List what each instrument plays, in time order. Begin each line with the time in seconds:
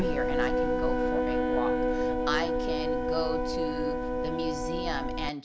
0.00 cello B3, viola D#4, violin B4 F#5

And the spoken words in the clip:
here and I can go for a walk. I can go to the museum and